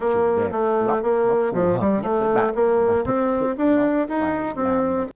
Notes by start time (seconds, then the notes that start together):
0.00 A#3
0.51 A3
1.02 A#3
1.53 F3
1.79 G3
2.02 A3
2.54 A#3
3.05 C4
3.57 D4
4.08 D#4
4.55 C4